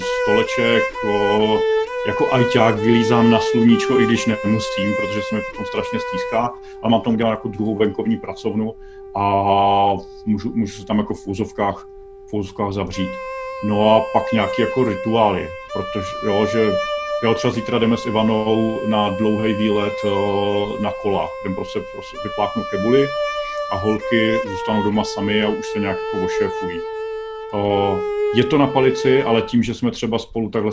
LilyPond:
\new Staff \with { instrumentName = "violin" } { \time 4/4 \tempo 4 = 65 b'8 c''8 b'8 a'8 b'4 a'4 | g'8 c''4. b'4 g'4~ | g'1~ | g'2 c''2~ |
c''4 d''2 c''4~ | c''1 | d''2 c''8 ais'8 a'4~ | a'2 gis'4 a'4 | }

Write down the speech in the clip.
stoleček, o, jako ajťák vylízám na sluníčko, i když nemusím, protože se mi potom strašně stýská, ale mám tam udělat jako druhou venkovní pracovnu a můžu, můžu se tam jako v úzovkách, v úzovkách zavřít. No a pak nějaký jako rituály, protože jo, že jo, třeba zítra jdeme s Ivanou na dlouhý výlet uh, na kolách, kde prostě, prostě vypláchnu kebuly a holky zůstanou doma sami a už se nějak jako ošéfují. Uh, je to na palici, ale tím, že jsme třeba spolu takhle